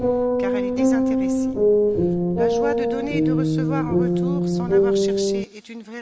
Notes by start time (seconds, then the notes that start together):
0.00 B3
0.77 C4
1.55 G#3
1.96 F3
2.36 A#3
3.09 D#3
3.89 F3
4.68 G3